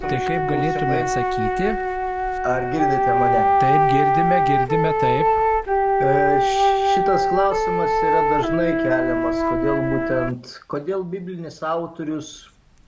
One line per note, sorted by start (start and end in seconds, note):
0.00 2.78 F#4
2.78 4.65 G4
4.68 5.62 A4
5.66 7.50 G4
7.50 8.42 A4
8.42 10.30 E4